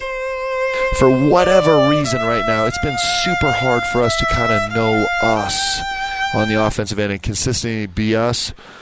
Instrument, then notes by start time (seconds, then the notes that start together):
violin
0.00 C5
1.36 D5
2.04 E5
2.71 F5
4.01 E5
4.70 F5
5.36 G5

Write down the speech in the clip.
For whatever reason right now, it's been super hard for us to kind of know us on the offensive end and consistently be us.